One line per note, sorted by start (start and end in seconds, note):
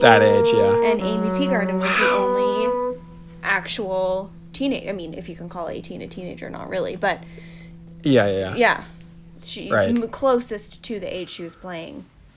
0.00 0.97 A#3
0.99 1.96 F#3
1.98 2.90 B3
2.90 11.13 E3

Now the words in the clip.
that age yeah and Aimee Teegarden was the only actual teenage. I mean, if you can call 18 a teenager, not really, but yeah yeah yeah, she's Right. m- closest to the age she was playing,